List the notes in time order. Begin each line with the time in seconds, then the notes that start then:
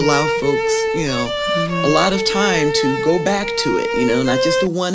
0.00 A#4
0.41 A4
1.07 C#5
1.25 D5
1.68 C#5
2.11 A4
3.39 A#4
4.23 C5